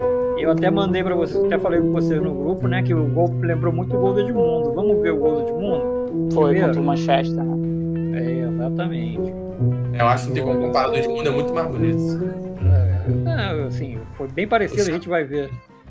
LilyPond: \new Staff \with { instrumentName = "tuba" } { \time 4/4 \tempo 4 = 138 b4 e4 fis4 g8 fis8 | e4 fis4 b,2~ | b,4 b4 ais4 gis4 | ais4 b4 e2~ |
e1~ | e4 fis4 b,2 | b4 ais4 b4 e4 | fis4 fis,4 b,2 | }